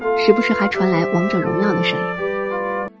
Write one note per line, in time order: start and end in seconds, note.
0.00 0.73 A3
0.00 0.73 F4
0.00 0.36 A4
0.00 0.72 F5
0.36 0.72 B4
0.73 1.45 G3
0.73 1.42 G4
0.73 2.17 C5
0.73 1.45 E5
1.42 2.17 F3
1.42 2.14 A4
1.42 2.88 D5
2.17 2.88 G3
2.17 2.50 G4
2.17 2.88 B4
2.50 2.86 F4